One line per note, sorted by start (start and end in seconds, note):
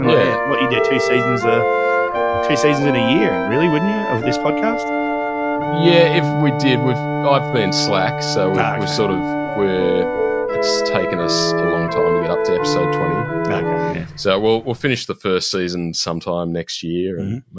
0.00 0.72 A#3
0.00 0.71 F4
0.00 1.40 A#4
0.00 0.72 D5
0.71 1.06 A3
0.71 1.41 G4
0.71 1.40 E5
1.06 1.41 G3
1.40 2.12 A3
1.40 2.80 F4
1.40 2.11 C5
1.40 2.09 F5
2.11 2.83 A#3
2.11 2.79 D5
2.11 3.50 G5
2.79 3.49 C4
2.79 4.22 E4
2.79 3.14 C5
3.16 3.49 A#4
3.49 4.18 C#4
3.49 9.77 A4
3.49 4.20 A5
4.20 5.58 D4
4.20 10.48 D4
4.20 5.60 F5
5.58 9.07 D3
5.58 10.48 F#5
9.09 9.43 D4
9.44 9.78 C#4
9.78 10.13 B3
9.78 11.17 B4
10.15 10.48 A3
10.48 11.18 G#3
10.48 12.57 E4
10.48 11.18 E5
11.18 11.88 E3
11.18 11.88 G#4
11.18 11.87 D5
11.87 12.58 A3
11.87 13.27 A4
11.87 12.22 C5
12.22 13.96 B4
12.57 13.27 D3
12.57 13.26 F4
13.26 13.97 E3
13.26 13.61 E4
13.26 13.98 G#4
13.62 13.97 D4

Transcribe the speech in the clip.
Like, Yeah. yeah, What you do two seasons a two seasons in a year, really, wouldn't you, of this podcast? yeah. If we did, we've I've been slack, so we've, Ah, okay. we've sort of we're. It's taken us a long time to get up to episode twenty. Okay, yeah. So we'll we'll finish the first season sometime next year and Mm-hmm.